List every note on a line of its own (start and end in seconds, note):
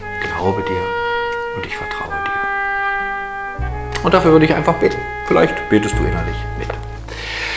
0.00 0.41 G#4
0.44 1.67 A#4
1.69 2.08 G#4
2.08 3.71 G4
3.71 6.99 G#4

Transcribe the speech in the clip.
glaube dir und ich vertraue dir. Und dafür würde ich einfach beten. Vielleicht betest du innerlich mit.